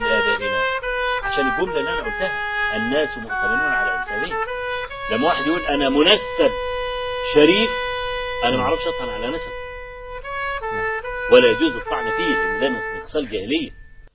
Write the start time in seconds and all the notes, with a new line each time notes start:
0.00 A#4
0.40 C5
0.82 B4
1.22 G4
1.66 A#4
2.03 G#4
3.28 F#4
4.06 G#4
4.29 A4
4.46 B4
4.89 C#5
5.72 B4
10.23 C#5
10.61 A4
11.03 B4
11.85 A4